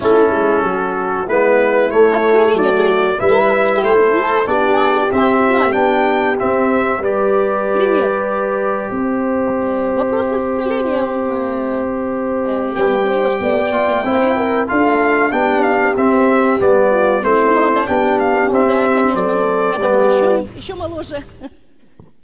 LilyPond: <<
  \new Staff \with { instrumentName = "trumpet" } { \time 4/4 \tempo 4 = 94 a'2 b'4 cis''4 | d''4 e''4 c''4 d''4 | e''4 g''4 e''4 d''4~ | d''2 e''2~ |
e''1 | g''2. f''4 | g''8 f''8 e''4 d''4 c''4 | g''8 f''8 e''4 d''2 | }
  \new Staff \with { instrumentName = "horn" } { \time 4/4 e'4 fis'4 e'2 | fis'4 b'4 a'4 g'4~ | g'2. b'4~ | b'2 c''2~ |
c''1 | b'8 c''8 d''4 c''8 ais'8 a'4 | g'2~ g'8 f'8 e'4 | g'2 a'4 g'4 | }
  \new Staff \with { instrumentName = "trombone" } { \time 4/4 cis'2 b4 a4~ | a4 e'2 d'4 | c'4 d'4 c'4 g'4~ | g'1~ |
g'1~ | g'4. f'8 e'4 f'4 | d'4 c'4 b4 c'4 | d'4 c'2 b4 | }
  \new Staff \with { instrumentName = "tuba" } { \time 4/4 a8 gis8 fis4 gis4 a4 | fis4 g4 a4 b4 | c'4 b4 c'4 g4~ | g2 c'2~ |
c'1 | g4 b4 c'4 d'4 | b4 c'4 g4 a4 | b4 c'4 fis4 g4 | }
>>